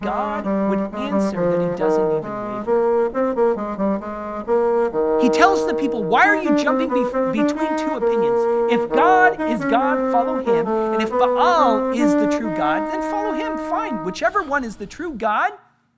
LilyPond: \new Staff \with { instrumentName = "bassoon" } { \time 4/4 \tempo 4 = 135 gis4 g4 gis8 g8 f4 | dis4 gis4 ais4 c'8 ais8 | gis8 g8 gis4 ais4 dis4~ | dis2 dis'8 d'8 c'8 b8 |
c'8 d'8 dis'4 ais2 | dis4 dis'8 cis'8 c'4. ais8 | a4 b4 c'4 d'4 | dis'1 | }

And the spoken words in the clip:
God would answer that he doesn't even waver. He tells the people, Why are you jumping be- between two opinions? If God is God, follow him. And if Baal is the true God, then follow him. Fine. Whichever one is the true God,